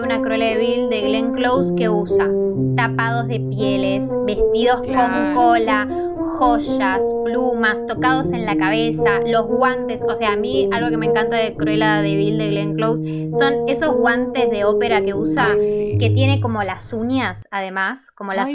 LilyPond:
\new Staff \with { instrumentName = "tuba" } { \time 4/4 \tempo 4 = 117 c'4 b4 c'4 f4 | g4 c2 c'4 | b8 a8 b8 c'8 d'8 e'8 c'8 f'8 | e'8 d'8 c'8 ais2 dis8 |
f8 dis4 ais4 b4 ais8 | gis8 g8 dis8 ais4 dis4.~ | dis2 ais4 b4 | ais8 gis8 g8 dis8 gis4 gis,4 | }